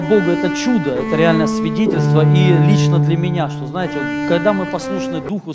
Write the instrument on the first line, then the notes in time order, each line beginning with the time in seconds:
double bass
0.00 D4
0.98 A3
1.93 D3
3.84 D4
4.78 C4